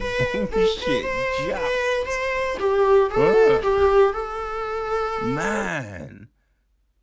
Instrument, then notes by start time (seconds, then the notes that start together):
viola
0.00 B4
0.51 A4
0.81 B4
1.02 C5
1.55 B4
2.05 C5
2.59 G4
3.10 A4
3.62 G4
4.13 A4